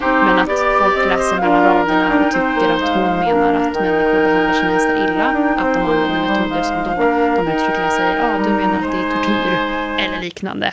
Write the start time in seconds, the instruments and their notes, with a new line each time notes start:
0.00 bassoon C4, clarinet D#4, oboe G4, flute C5
0.45 bassoon B3, clarinet G4, flute D5, oboe D5
0.92 bassoon C4, flute D#5
1.18 oboe C5
1.37 bassoon D4, clarinet F4, oboe A#4, flute F5
1.86 clarinet D#4, bassoon D#4, flute G5
2.08 bassoon D4
2.32 bassoon C4, oboe C5
2.54 bassoon A#3
2.79 bassoon G#3, flute F5
3.24 bassoon A#3, clarinet D4, oboe A#4
3.72 bassoon D#3, clarinet D#4, flute G5
5.14 bassoon D#4
5.32 bassoon D4
5.56 bassoon C4, oboe C5
5.84 bassoon A#3
6.06 bassoon G#3
6.26 bassoon G3
6.48 bassoon G#3, flute F5
6.94 bassoon A#3, clarinet D4, oboe A#4
7.44 bassoon D#4, clarinet D#4, flute G5
8.36 bassoon G3, flute A#5
8.81 bassoon G#3, oboe C5, flute G#5